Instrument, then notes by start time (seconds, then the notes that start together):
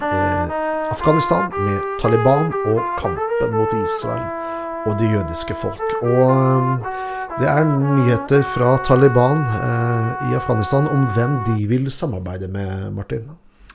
trombone
0.00 D4
0.48 D#4
1.00 F4
1.51 G4
2.03 G#4
2.50 G4
2.76 F4
3.03 G4
3.16 A4
3.28 A#4
3.52 A4
4.01 E4
5.78 A4
6.04 G4
6.28 F4
6.83 F#4
7.29 E4
7.80 C#4
8.32 F#4